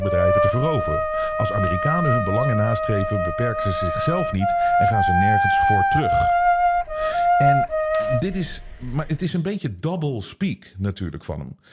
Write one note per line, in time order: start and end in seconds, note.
0.00 0.50 D5
0.50 4.36 D#5
4.39 4.91 F5
4.91 6.00 G5
6.00 6.83 F5
6.87 7.11 D#5
7.11 7.67 F5
7.68 8.23 D#5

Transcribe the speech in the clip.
bedrijven te veroveren. Als Amerikanen hun belangen nastreven, beperken ze zichzelf niet en gaan ze nergens voor terug. En dit is, maar het is een beetje double speak natuurlijk van hem.